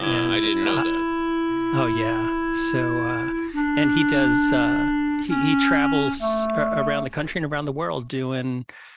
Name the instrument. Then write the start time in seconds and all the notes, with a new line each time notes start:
clarinet
0.00 E4
3.53 D4
5.27 C#4
6.19 A3